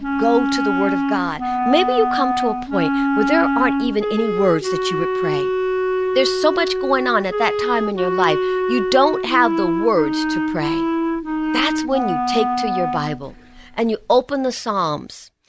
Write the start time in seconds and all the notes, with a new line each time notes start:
0.00 C#4
1.38 B3
2.66 C#4
3.97 G#4
4.61 F#4
7.28 G#4
7.94 F#4
9.26 E4
9.92 D#4
10.57 E4
11.22 D#4
11.88 B3